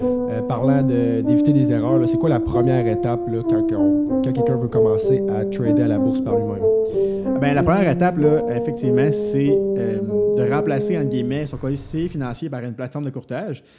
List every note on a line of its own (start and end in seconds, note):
0.00 0.61 B3
0.61 1.24 C4
1.24 1.87 D4
1.87 2.50 E4
2.53 3.44 F4
3.44 3.75 E4
3.75 4.07 D4
4.09 4.36 C4
4.36 4.68 A#3
4.73 5.03 A3
5.03 5.64 G3
5.64 5.96 D4
5.96 6.27 C4
6.29 6.60 A#3
6.60 6.91 A3
6.92 7.24 G3
7.25 7.56 C4
7.56 8.19 F3
8.19 8.82 A#3
8.82 9.45 G#3
9.46 10.07 G3
10.07 11.33 G#3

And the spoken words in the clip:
Euh, parlant d'éviter des erreurs, c'est quoi la première étape quand, quelqu'un veut commencer à trader à la bourse par lui-même? Ah ben, la première étape, effectivement, c'est euh, de remplacer, entre guillemets, son conseiller financier par une plateforme de courtage.